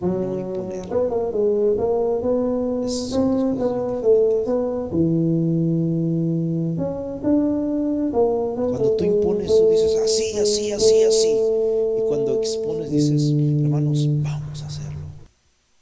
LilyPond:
\new Staff \with { instrumentName = "tuba" } { \time 4/4 \tempo 4 = 135 fis2 b8 ais8 gis4 | ais4 b2 c'4 | b4 a4 b4 e4~ | e2.~ e16 cis'8.~ |
cis'16 d'2 ais4 b8 a16~ | a16 gis4 a2 gis8.~ | gis16 a2.~ a8.~ | a4 d2. | }